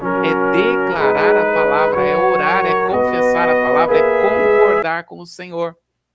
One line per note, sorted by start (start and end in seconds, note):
0.00 0.97 F#3
0.00 0.97 C#4
0.00 0.96 F#4
0.00 0.99 A#4
0.96 1.93 G#3
0.96 1.94 D#4
0.96 1.44 G#4
0.96 1.92 B4
1.47 2.44 B4
1.92 2.90 F#3
1.92 3.87 F#4
1.92 2.89 C#5
2.44 2.92 A#4
2.91 3.86 B3
2.91 4.82 B4
2.91 3.88 D#5
3.86 4.35 A#3
3.86 4.82 G#4
3.86 4.82 E5
4.38 4.82 G#3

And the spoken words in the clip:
é declarar a palavra, é orar, é confessar a palavra, é concordar com o Senhor,